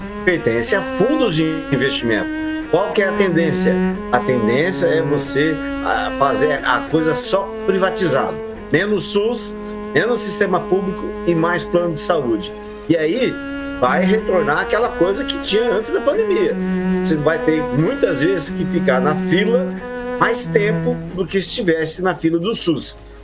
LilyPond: \new Staff \with { instrumentName = "cello" } { \time 4/4 \tempo 4 = 91 gis8 ais8 c'4 cis'4 dis'4 | ais8 gis8 fis4 gis4 cis4 | cis'4 c'4 cis'8 b8 a4~ | a4 gis2.~ |
gis1 | cis'4 fis8 gis8 ais8 b8 cis'8 b8 | ais8 gis8 fis4 b4 cis'4 | fis2 b4 e4 | }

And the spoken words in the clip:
pertence a fundos de investimento. Qual que é a tendência? A tendência é você fazer a coisa só privatizado, menos SUS, menos sistema público e mais plano de saúde. E aí vai retornar aquela coisa que tinha antes da pandemia. Você vai ter muitas vezes que ficar na fila mais tempo do que estivesse na fila do SUS.